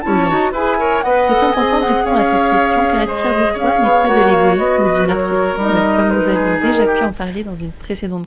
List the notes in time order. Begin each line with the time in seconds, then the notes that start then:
0.00 C#4 E4 C#5 A5
0.27 D#4 F#4
0.51 E4 G#4 B4 G#5
0.78 A#4 C#5
1.01 B3 B4 D#5 F#5
1.30 A4
1.52 C4 G#4 G#5
1.80 F#5
2.04 C#4 C#5 F5
3.06 G#3 C5 D#5
3.53 C#4 C#5 F5
3.82 B3
4.06 A#3 F#4 F#5
4.30 F5
4.57 B3 D#5
4.84 B4
5.08 F#3 A#4 C#5
5.56 G3 D#4 D#5
6.08 G#3 B4
6.34 G#4
6.60 D#3 A#4
6.86 G4